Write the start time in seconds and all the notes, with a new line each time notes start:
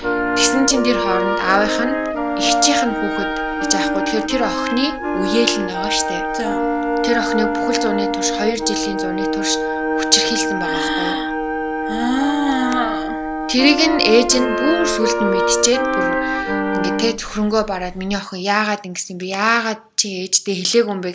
0.00 A#2 D4 F4 A#4
0.69 A#3 F4 A#4 D5
1.42 C4 D#4 D#5
1.80 G#4
2.12 A#3 D4 A#4 F5
2.83 D#4 G5
3.58 D4
4.28 C4 C5 G#5
4.98 D4 F4 A#4
5.71 D#4 G5
6.40 A#3 D4 F5
8.54 D#3 D#4 G5
12.17 D#4
13.55 D4 F4 F5
14.29 A3 C5 D#5
14.97 A#3 A#4 D5
15.70 C4 D#4 G4 C5
16.44 G3 D4 A#4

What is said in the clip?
Тэгсэн чинь тэр хооронд аавынх нь ихчийнх нь хүүхэд гэж аахгүй. Тэгэхээр тэр охины үеэл нь байгаа штэ. За тэр охины бүхэл зууны турш 2 жилийн зууны турш хүчирхийлсэн байгаа байхгүй юу? Аа. Тэрийг нь ээж нь бүр сүлд нь мэдчихээд бүр ингээд тэ зөвхрөнгөө бараад миний охин яагаад ингэсэн би яагаад чи ээжтэй хэлээгүй юм бэ